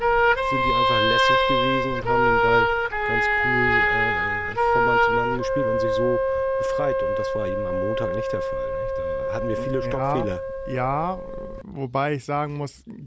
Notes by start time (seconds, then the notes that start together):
0.00 A#4
0.35 C5
2.05 A#4
2.91 G#4
4.55 A#4
5.38 C5